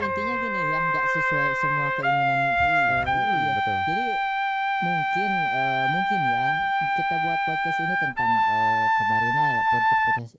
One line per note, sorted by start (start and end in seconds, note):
0.00 2.02 C5
2.02 3.04 F5
3.06 8.14 G5
8.16 10.19 A5